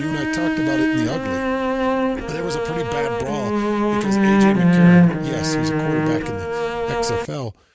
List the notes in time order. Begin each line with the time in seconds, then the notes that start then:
0.00 D#4
1.09 C4
2.19 A#3
3.26 G#3
4.04 G3
4.55 F3
5.12 D#3
6.21 A#3